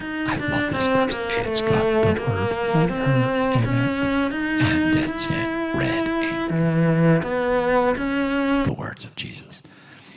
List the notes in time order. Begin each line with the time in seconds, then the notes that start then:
0.00 D#4
0.39 D4
0.72 C4
1.10 A#3
1.44 A3
2.17 A#3
2.88 C4
3.64 C#4
4.31 D#4
5.05 E4
6.50 E3
7.23 B3
7.97 C#4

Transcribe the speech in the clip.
I love this verse. It's got the word hear in it, and it's in red ink the words of Jesus.